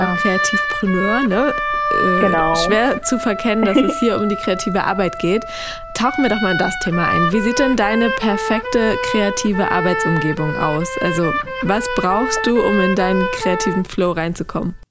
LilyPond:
\new Staff \with { instrumentName = "oboe" } { \time 4/4 \tempo 4 = 139 d''2 cis''4 d''4~ | d''2. e''4~ | e''1~ | e''2 fis''2 |
d''4 b'4 c''4 a'4 | b'2 a'2 | b'4 c''4 d''8 c''8 b'4 | a'4 c''4 b'4 a'4 | }